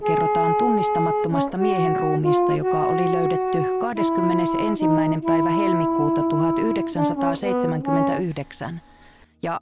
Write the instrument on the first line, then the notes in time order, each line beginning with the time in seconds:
saxophone
0.00 G#4
1.27 C#4
1.55 F#4
2.20 F4
2.58 F#4
3.91 E4
4.76 D#4
5.19 E4
6.93 D4
7.14 C#4
7.39 B3
7.81 C#4